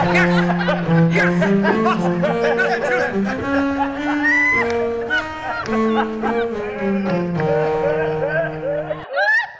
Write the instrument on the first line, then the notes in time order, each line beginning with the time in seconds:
double bass
0.00 F3
0.86 E3
1.13 F3
1.40 G3
1.71 A3
1.96 F3
2.24 A#3
2.84 B3
3.11 G3
3.25 C4
3.41 C#4
3.96 D4
4.55 A#3
5.08 D#4
5.66 A3
6.25 A#3
6.51 G#3
6.79 G3
7.09 F3
7.36 D#3